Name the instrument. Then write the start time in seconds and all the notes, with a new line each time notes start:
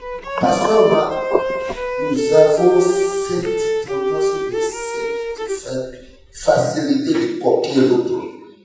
violin
0.00 B4
0.23 C#5
0.44 D5
1.09 C5
1.74 B4
2.15 A4
2.57 G4
3.43 A4
3.87 G4
4.52 A4
4.72 A#4
5.37 A4
5.47 G4